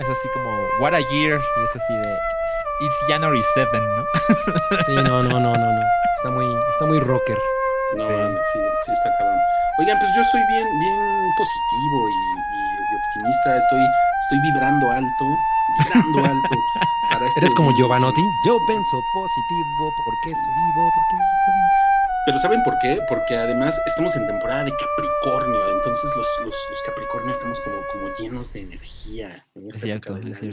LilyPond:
\new Staff \with { instrumentName = "flute" } { \time 4/4 \tempo 4 = 68 c''4. d''8 e''4 d''4~ | d''4 dis''4 f''4 d''4 | c''4 dis''4 f''4 g''4 | a''4 ais''4 gis''4 f''4 |
g''4 a''4 ais''2~ | ais''2. a''4 | g''4 fis''4 e''2 | d''2 cis''2 | }